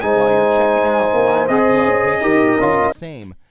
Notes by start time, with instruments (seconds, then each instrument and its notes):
0.00 tuba G#3, trombone D#4, horn C5, trumpet G#5
1.13 tuba A#3
1.47 tuba C4, trombone G#4, trumpet D#5
1.84 tuba C#4
2.20 tuba D#4, trombone G4, horn A#4
2.58 tuba C#4, trombone F4